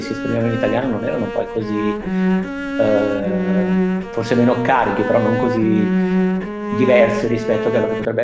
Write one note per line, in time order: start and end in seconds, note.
0.00 0.40 C#4
0.41 0.81 C4
0.83 1.60 A#3
1.60 2.00 G#3
2.05 2.43 F#3
2.43 3.23 C#4
3.23 4.01 F#3
4.01 4.81 A#3
4.84 5.60 B3
5.60 6.40 F#3
6.44 7.23 G#3
7.23 8.03 A3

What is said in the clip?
si esprimevano in italiano, non erano poi così... Eh, forse meno carichi, però non così diversi rispetto a quello che potrebbe